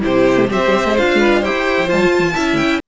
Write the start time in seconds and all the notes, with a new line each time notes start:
0.00 C3 E4 G4 C5
0.49 C4 G4 C5 E5
0.97 D4 F4 F5
1.19 B4
1.39 E4 G4 C5 G5
1.85 F4 A5
2.33 C#4 E4 E5
2.56 G5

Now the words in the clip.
ソリで最近はそれは楽しい。